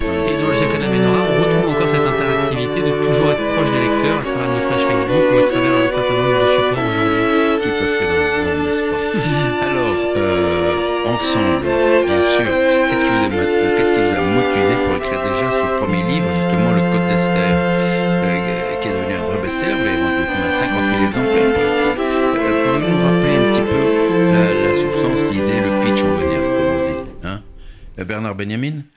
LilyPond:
<<
  \new Staff \with { instrumentName = "violin" } { \time 4/4 \tempo 4 = 71 cis''4 d''4 e''4 d''4~ | d''4 cis''4 b'8 cis''8 d''4 | e''4 fis''4 a''2 | ais''4.~ ais''16 a''8 g''4. f''16~ |
f''4.~ f''16 e''4 f''4~ f''16~ | f''2. g''4~ | g''4 f''4 e''4 d''4 | c''2 b'4 c''4 | }
  \new Staff \with { instrumentName = "violin" } { \time 4/4 a'1 | b'4 fis'2 b'4 | a'2. d''4~ | d''4.~ d''16 c''8 d''8 c''8 ais'8 a'16~ |
a'8. g'4 c''2~ c''16~ | c''1~ | c''8 b'8 a'4 g'8 c''8 a'4~ | a'2 g'2 | }
  \new Staff \with { instrumentName = "viola" } { \time 4/4 e'4 fis'4 g'4 fis'4 | e'4 cis'4 d'8 e'8 fis'4 | e'4 d'2 f'4~ | f'4~ f'16 e'8 f'4 e'4 f'16~ |
f'8. d'4 g'4 a'4~ a'16~ | a'2. e'4 | d'4 c'8 d'8 e'4 f'4 | e'4 f'8 e'8 d'4 e'4 | }
  \new Staff \with { instrumentName = "cello" } { \time 4/4 a8 gis8 fis8 e8 d8 cis8 d4 | gis4 ais4 b2 | cis'4 d'2~ d'8. ais16~ | ais4~ ais16 c'8 a8 ais8 c'4 d'16~ |
d'8. b4 c'4 f4~ f16~ | f2 a4 c'4 | b8 g8 a8 b8 c'8 a8 f8 g8 | a8 f8 d4 g4 c4 | }
>>